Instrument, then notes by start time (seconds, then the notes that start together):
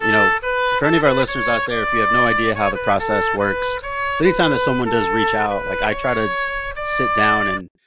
oboe
0.00 A4
0.42 B4
0.82 A4
1.04 B4
1.27 C#5
1.69 D5
2.54 C#5
2.74 B4
2.98 A4
3.38 B4
3.82 C#5
4.23 B4
4.85 A4
5.49 B4
5.89 C#5
6.75 D5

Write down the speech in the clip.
you know, for any of our listeners out there, if you have no idea how the process works, so anytime that someone does reach out, like I try to sit down and